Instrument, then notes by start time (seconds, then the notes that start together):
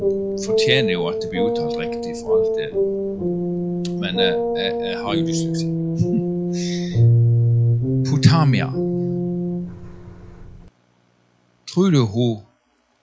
tuba
0.00 G3
0.46 A3
1.34 A#3
2.26 A3
2.72 G3
3.20 F3
4.14 A#3
5.08 E3
6.00 F3
6.93 A#2
7.81 C3
8.72 F3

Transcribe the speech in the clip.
fortjener jo at det blir uttalt riktig, for alt det. Men eh, jeg, jeg har jo dysleksi. Potamia. Tror du hun